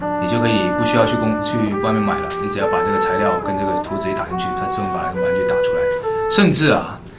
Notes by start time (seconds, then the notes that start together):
0.00 D4
1.72 G4
2.59 A4
3.43 D4
3.85 E4
4.30 F#4
5.14 B4
6.02 A4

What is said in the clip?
你就可以不需要去公去外面买了，你只要把这个材料跟这个图纸一打进去，它自动把这个玩具打出来。甚至啊，